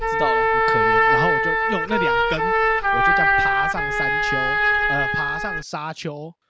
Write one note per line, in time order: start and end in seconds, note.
0.00 1.87 A4
1.89 2.36 A#4
2.37 2.82 A4
2.82 3.75 G4
3.75 5.62 G#4